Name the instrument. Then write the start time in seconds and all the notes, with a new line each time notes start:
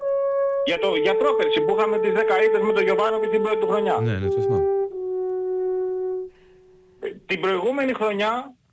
horn
0.00 C#5
0.75 A4
4.20 G4
4.91 F#4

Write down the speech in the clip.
για, το, για πρόπερση που είχαμε τις 10 ήττες με τον Γιωβάνοβιτς την πρώτη του χρονιά. Ναι, ναι, το θυμάμαι. Ε, Την προηγούμενη χρονιά